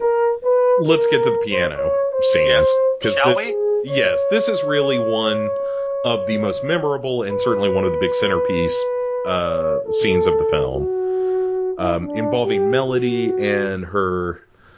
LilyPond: \new Staff \with { instrumentName = "horn" } { \time 4/4 \tempo 4 = 140 ais'4 b'4 ais'4. c''8 | cis''4 c''2 cis''4 | gis'4 cis''2.~ | cis''1~ |
cis''4 b'2.~ | b'2 cis''4 a'4~ | a'4 fis'2~ fis'8 e'8 | d'4 g'4 fis'2 | }